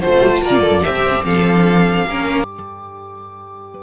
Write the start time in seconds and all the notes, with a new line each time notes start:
0.00 A3 F4 C5
0.42 A#3 A#4 D5
0.61 A4
0.82 C4 G4 E5
1.24 F3 A4 F5
2.06 A#3 C#4 A#4